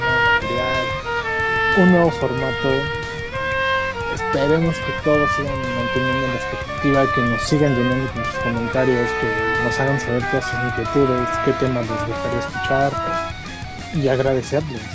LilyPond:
\new Staff \with { instrumentName = "oboe" } { \time 4/4 \tempo 4 = 144 ais'4 c''4. ais'8 a'4~ | a'4 ais'2. | c''4. ais'8 a'8 ais'8 c''4 | d''4 c''2. |
d''2 c''4. d''8 | c''8 ais'8 a'2.~ | a'8 g'8 fis'4 e'2~ | e'8 d'8 cis'4 fis'4 e'4 | }